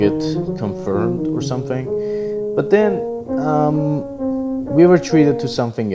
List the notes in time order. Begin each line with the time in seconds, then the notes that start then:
0.00 D#3
0.34 F3
0.45 F#3
0.93 F3
1.16 D#3
1.38 C#3
1.85 G#3
2.78 A#3
3.27 C4
3.73 C#4
4.18 C4
4.66 C#4
5.09 A#3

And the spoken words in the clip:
it confirmed or something. But then um, we were treated to something